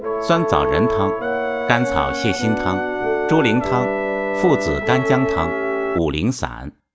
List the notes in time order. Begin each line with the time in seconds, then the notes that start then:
0.00 A3 E4 A4 C#5
1.19 A#3 C#5 F#5
1.79 C#4
2.38 B3 D4 F#4
3.02 A3
3.60 G3 B4 E5
4.79 A3 C#4 A4
5.41 G4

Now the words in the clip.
酸枣仁汤、甘草泻心汤、猪苓汤、附子干姜汤、五苓散、